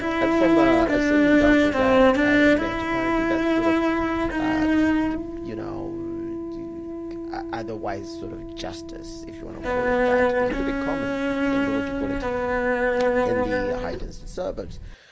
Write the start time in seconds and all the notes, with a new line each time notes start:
0.00 E4
0.88 D4
1.73 C4
2.15 D4
2.58 E4
4.31 D#4
5.15 E4
9.64 B3
10.52 C#4
12.21 B3